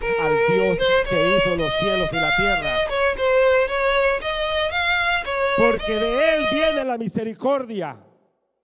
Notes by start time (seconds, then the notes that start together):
0.01 A#4
0.78 C5
1.05 C#5
1.59 D#5
2.12 F5
2.62 D#5
2.89 C#5
3.17 C5
3.67 C#5
4.21 D#5
4.71 F5
5.25 C#5
5.79 D#5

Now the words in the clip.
Al Dios que hizo los cielos y la tierra. Porque de Él viene la misericordia.